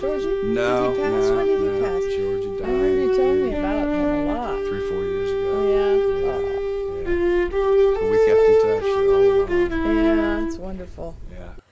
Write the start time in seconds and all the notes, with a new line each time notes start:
0.00 G4
2.63 F#4
3.50 D4
4.43 G4
7.05 F4
7.51 G4
7.95 A4
8.80 G4
9.48 F4
9.69 E4